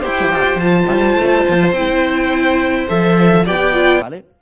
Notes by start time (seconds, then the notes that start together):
0.00 E4 G4 C5 G5
0.33 F4
0.55 F3 F4 A5
0.88 G3
1.15 A3
1.48 F3
1.71 C4 E4 G5
2.88 F3 A4 E5
3.45 B3 G4 D5 G5
3.73 F4